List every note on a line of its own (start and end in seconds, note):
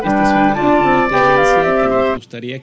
0.00 0.58 G3
0.00 0.55 D4
0.00 0.54 B4
0.00 0.53 G5
0.53 0.83 D4
0.53 1.09 F4
0.53 1.89 D5
0.53 1.08 A5
0.83 1.10 C4
1.09 1.64 B3
1.09 2.17 G4
1.09 1.37 G5
1.37 1.62 F5
1.62 2.17 C4
1.62 2.17 E5
1.89 2.16 C5